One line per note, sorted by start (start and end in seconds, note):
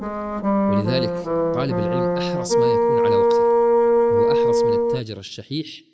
0.00 0.41 G#3
0.41 0.83 G3
0.83 1.23 F3
1.23 1.64 E3
1.68 2.48 F3
2.48 4.98 A#3